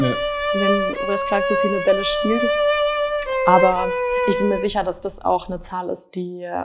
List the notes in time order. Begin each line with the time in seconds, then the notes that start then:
0.00 D5
0.95 C#5
1.88 D5
3.26 C5
3.75 B4